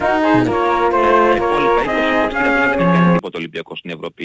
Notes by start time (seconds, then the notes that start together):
0.00 D#4 F#4 A#4
0.22 G#4 C5
0.45 A#3 F4 A#4 C#5
0.91 A3 C5
1.38 A#3 A#4 C#5
1.84 C4 D#4 G#4 D#5
2.29 C#4 F5
2.77 F3 C#5
3.01 C4